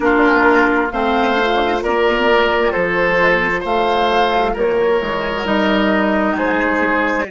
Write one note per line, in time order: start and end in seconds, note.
0.00 0.91 A#3
0.00 0.88 D4
0.00 0.92 F4
0.00 0.89 A#4
0.91 1.81 A3
0.91 1.37 C4
0.91 1.83 C5
0.91 1.82 F5
1.37 5.45 F4
1.81 2.72 A#3
1.81 2.72 A#4
1.81 2.71 D5
2.71 3.64 F3
2.71 3.60 A4
2.71 3.62 C5
3.60 4.55 A3
3.60 4.51 C5
3.60 4.55 F5
4.53 5.01 A#3
4.53 6.35 A#4
4.53 5.45 C#5
5.01 5.45 G#3
5.45 6.34 G3
5.45 7.25 D#4
5.45 6.36 D#5
6.34 7.25 G#3
6.34 7.25 G#4
6.34 7.25 C5